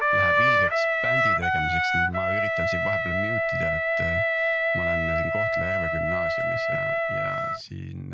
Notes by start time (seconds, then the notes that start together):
0.00 D5
0.70 E5
1.41 F#5
2.13 E5